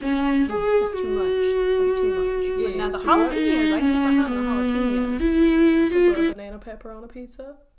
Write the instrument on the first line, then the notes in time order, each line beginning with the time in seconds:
viola
0.01 C#4
0.49 G#4
0.93 F#4
3.05 E4
3.31 D#4
3.79 C#4
4.26 B3
5.20 E4
5.90 F4
6.15 E4